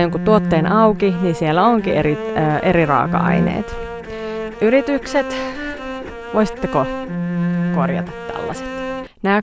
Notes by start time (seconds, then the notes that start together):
0.01 F3
0.99 A#3
1.53 A3
1.79 G3
2.01 A3
2.50 A#3
2.78 C4
3.03 F3
3.53 A#3
4.05 A3
4.52 A#3
5.04 C4
5.55 D4
5.77 C4
6.08 A#3
6.57 C4
7.07 F3
8.07 A#3
8.53 C4